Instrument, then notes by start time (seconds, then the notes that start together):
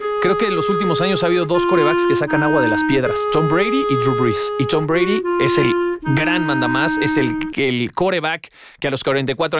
clarinet
0.00 G#4
1.51 F4
2.24 D#4
3.01 G#4
4.89 F#4
5.21 F4
6.02 D#4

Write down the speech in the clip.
creo que en los últimos años ha habido dos corebacks que sacan agua de las piedras: Tom Brady y Drew Brees. Y Tom Brady es el gran mandamás, es el, el coreback que a los 44